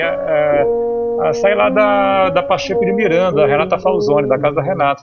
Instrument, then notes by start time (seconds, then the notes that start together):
tuba
0.01 C#4
0.57 A#3
1.62 C4
2.21 C#4
2.71 A#3
3.30 G#3
3.56 F#3
3.83 G#3
4.35 C#3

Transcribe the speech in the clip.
É, é, sai lá da, da Pacheco de Miranda, da Renata Falzoni, da casa da Renata.